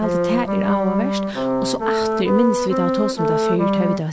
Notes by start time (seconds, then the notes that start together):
0.01 F3
0.45 G3
1.33 C3
1.79 A3
2.24 B3
2.69 C4
3.16 A3
3.57 G3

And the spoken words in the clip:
halte det er av og verst. Og så atter, minst vi da ta som det er fyrt, har vi da